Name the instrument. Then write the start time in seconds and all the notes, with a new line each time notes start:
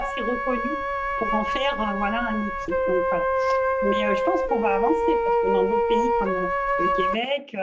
flute
0.00 C#5
2.69 C5
4.48 A#4
6.25 C#5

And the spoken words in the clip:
assez reconnue pour en faire euh, voilà, un métier. Donc, voilà. Mais euh, je pense qu'on va avancer parce que dans d'autres pays comme euh, le Québec,